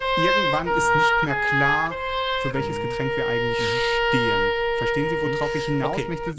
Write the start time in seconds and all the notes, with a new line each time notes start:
0.00 C5
0.65 A#4
1.27 G#4
1.90 C5
2.53 A#4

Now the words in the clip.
irgendwann ist nicht mehr klar, für welches Getränk wir eigentlich stehen. Verstehen Sie, worauf ich hinaus okay. möchte, so